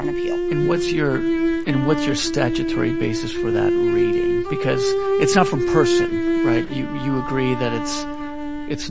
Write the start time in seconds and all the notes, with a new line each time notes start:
0.01 F4
1.10 E4
1.66 D4
2.23 E4
3.34 F4
4.44 G4
5.55 F4
6.10 E4
6.69 D4